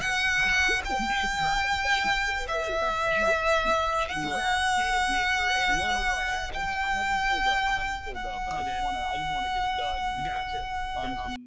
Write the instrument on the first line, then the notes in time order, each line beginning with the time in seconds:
violin
0.00 F#5
0.84 G5
2.48 E5
4.08 F#5
6.53 G5
8.14 F#5